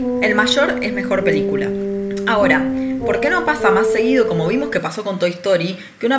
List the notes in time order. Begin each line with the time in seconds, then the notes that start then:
0.00 B3
1.19 G3
2.39 C4
3.00 A#3
3.58 A3